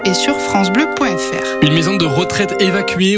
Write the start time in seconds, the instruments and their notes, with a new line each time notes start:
0.00 tuba B3, trombone D4, horn G4, trumpet F5
1.01 tuba C4, trombone C4, trumpet D#5
2.00 tuba G#3, horn G#4, trumpet F5
2.49 tuba G3, horn A#4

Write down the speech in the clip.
est sur francebleu.fr. Une maison de retraite évacuée